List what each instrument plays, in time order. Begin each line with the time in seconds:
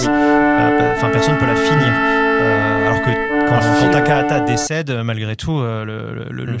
0.00 bassoon D3, clarinet D4, oboe A4, flute F#5
0.94 bassoon A3, clarinet C#4, flute E5
3.27 bassoon D3, clarinet D4, flute F#5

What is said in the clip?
Oui. Euh, Enfin, personne peut la finir. Mm. Alors que quand, quand. Takahata décède, euh, malgré tout, euh, le, le- le Mm.